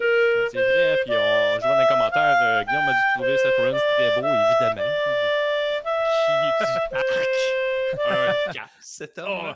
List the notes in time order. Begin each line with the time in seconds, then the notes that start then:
0.00 A#4
0.54 C5
1.08 D5
1.61 E5
2.10 F5
2.66 G5
3.19 C5
3.71 D5
4.22 E5
4.77 D5
5.84 E5
6.90 C5
7.96 D5